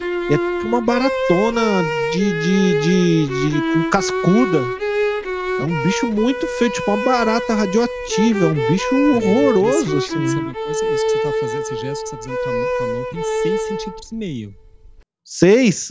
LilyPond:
\new Staff \with { instrumentName = "violin" } { \time 4/4 \tempo 4 = 137 f'2 c''4. ais'8~ | ais'4 gis'2~ gis'8 fis'8 | e'4 fis'2 gis'4 | fis'4 ais'4 b'2~ |
b'2~ b'8 a'8 g'8 a'8 | b'4 a'4 gis'8 fis'8 e'4 | a'1 | b'2 a'2 | }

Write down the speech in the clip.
E é tipo uma baratona de, de, de, de, com cascuda. É um bicho muito feio, tipo uma barata radioativa, é um bicho é, horroroso, assim. Isso é uma coisa, isso que você tá fazendo, esse gesto que você tá fazendo com a mão tem seis centímetros e meio. Seis?